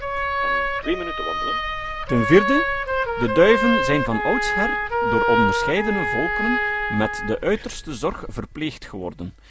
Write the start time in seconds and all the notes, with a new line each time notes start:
0.00 C#5
0.83 D#5
2.07 C#5
2.86 C5
3.06 A#4
3.26 C5
4.10 G#4
4.90 A#4
5.75 G#4